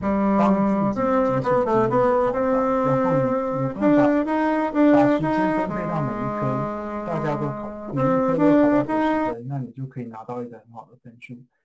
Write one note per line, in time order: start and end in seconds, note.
0.01 0.94 G3
0.94 1.42 C4
1.43 1.65 B3
1.65 1.89 A3
1.89 2.32 B3
2.32 3.74 C4
3.79 4.25 D4
4.25 4.72 D#4
4.73 5.20 D4
5.21 5.68 D#4
5.68 7.92 G#3
7.95 8.36 C4
8.36 8.84 D4
8.87 9.33 D#4